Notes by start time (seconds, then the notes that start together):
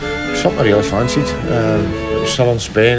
0.00 D4 A4 F5
0.23 B3 G#4
0.45 A3 C#4 A4 E5
0.92 G#3 B3 B4
1.39 E3 E4 A4
1.64 G#4
1.89 A3 A4 C#5